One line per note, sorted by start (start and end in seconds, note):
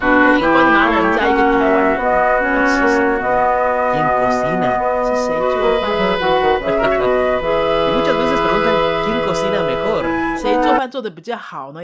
0.00 0.39 B2
0.00 0.41 D4
0.00 0.39 F#4
0.00 0.80 B4
0.39 0.79 E3
0.39 1.19 E4
0.39 0.90 G4
0.80 1.20 A3
0.80 1.18 C#5
0.90 1.00 A4
1.02 1.20 G4
1.18 1.97 A#3
1.18 1.99 C#4
1.18 5.39 F#4
1.18 1.58 F#5
1.59 1.99 E5
1.97 2.77 B3
1.97 2.40 B3
1.97 2.41 D#5
2.40 3.19 C#4
2.40 3.20 C#5
2.81 3.21 A#3
3.19 5.37 B3
3.19 4.01 B3
3.19 5.88 D#5
4.01 4.77 B2
4.77 5.57 B3
5.37 5.77 F#4
5.37 6.78 B4
5.60 5.80 A#3
5.81 5.97 G#3
5.81 6.19 G#4
5.88 6.18 E5
5.97 6.17 F#3
6.18 6.41 E3
6.18 6.59 F#4
6.18 6.58 F#5
6.41 6.58 D#3
6.58 6.98 C#3
6.58 6.81 G#4
6.58 7.00 E5
6.78 7.41 F#4
6.78 6.88 A#4
6.91 6.98 C#5
6.98 7.40 B2
6.98 10.58 B4
6.98 7.40 D#5
7.40 10.40 E3
7.40 10.01 G#4
7.40 10.00 E5
10.00 10.41 E4
10.00 10.40 G#5
10.41 10.79 B3
10.41 10.79 D#4
10.41 10.79 F#5
10.61 10.79 A4